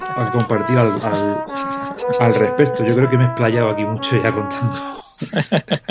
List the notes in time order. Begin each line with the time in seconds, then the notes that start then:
0.00 F#4
0.50 E4
1.00 D#4
1.48 C#4
2.00 B3
3.02 E4
3.50 D#4
3.96 C#4